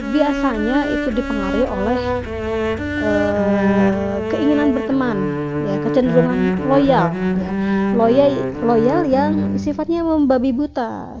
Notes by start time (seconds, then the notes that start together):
0.00 C#4
0.55 D4
1.12 C#4
1.67 B3
2.25 A3
2.77 D4
3.37 G3
3.93 A3
4.91 D3
6.04 E3
6.30 F#3
6.57 D3
6.85 E3
7.12 F#3
7.47 G3
7.99 C3
8.53 D3
9.10 G2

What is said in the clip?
biasanya itu dipengaruhi oleh uh, keinginan berteman ya kecenderungan loyal ya. Loyal loyal yang sifatnya membabi buta.